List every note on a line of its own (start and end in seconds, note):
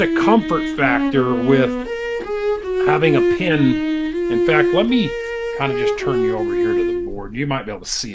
0.00 0.38 E4
0.39 0.76 D#4
0.78 1.12 C#4
1.12 1.85 B3
1.85 2.23 A#4
2.24 2.61 G#4
2.63 3.00 F#4
3.02 3.39 F4
3.39 4.12 D#4
4.12 4.88 F4
4.88 5.61 A#4
5.61 5.99 G#4
5.99 6.36 F#4
6.36 7.11 F4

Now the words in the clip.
a comfort factor with having a pin. In fact, let me kind of just turn you over here to the board. You might be able to see